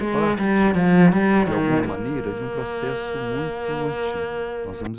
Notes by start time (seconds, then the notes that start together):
0.00 G#3
0.38 G3
0.74 F3
1.12 G3
1.46 D#3
1.85 A#3